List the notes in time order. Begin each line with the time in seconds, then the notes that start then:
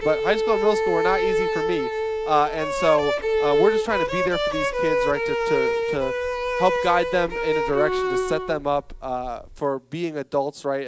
0.00 A4
2.58 C#5
2.98 D5
3.22 A4
3.89 B4
4.08 C#5
4.31 D5
4.52 C#5
4.72 B4
5.13 A#4
5.99 B4
7.30 A#4
7.74 F#4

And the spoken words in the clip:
But high school and middle school were not easy for me. Uh, and so uh, we're just trying to be there for these kids, right? To to to help guide them in a direction to set them up uh, for being adults, right,